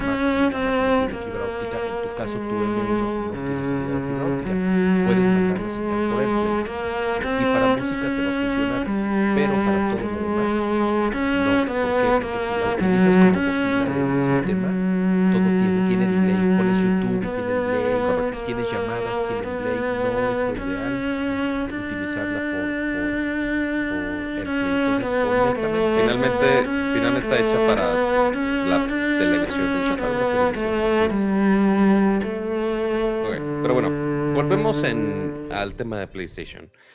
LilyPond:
\new Staff \with { instrumentName = "cello" } { \time 4/4 \tempo 4 = 54 cis'8 c'8 ais4 gis4 cis4 | fis4 gis4 ais8 c'8 cis'4 | g4 gis4 cis'8 b8 ais8 fis8 | cis'8 cis8 fis2~ fis8 b8~ |
b8 ais4 b4 cis'4 d'8~ | d'2 cis'8 b8 a8 b8 | cis'8 a8 b8 cis'8 d'8 cis'8 b8 a8 | g4 a4 d2 | }